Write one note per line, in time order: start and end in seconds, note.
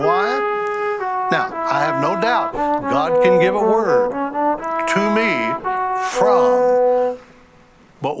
0.00 0.99 G#4
0.99 1.50 F#4
1.51 2.53 E4
2.55 2.81 D4
2.81 3.05 C#4
3.05 3.56 B3
3.58 3.84 A3
3.84 4.10 B3
4.10 4.32 C#4
4.32 4.58 D4
4.58 5.61 E4
5.63 6.13 F#4
6.13 7.15 B3